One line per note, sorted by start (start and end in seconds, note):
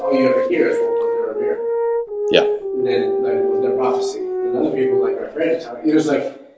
0.00 0.52 C5
0.53 1.31 A#4
1.31 1.54 G#4
1.54 2.06 A#4
2.07 2.59 G#4
2.60 4.15 G4
4.16 4.67 F#4
4.68 5.20 G4